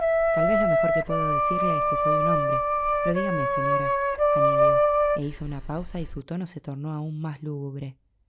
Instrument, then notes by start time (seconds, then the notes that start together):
flute
0.00 E5
1.08 D5
3.13 C#5
4.17 D5